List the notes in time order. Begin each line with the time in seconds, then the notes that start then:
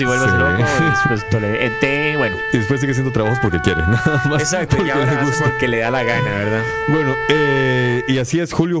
0.01 F#4
0.59 G4
1.17 A4
3.21 G4
3.49 F#4
4.68 A4
5.83 B4
6.42 A4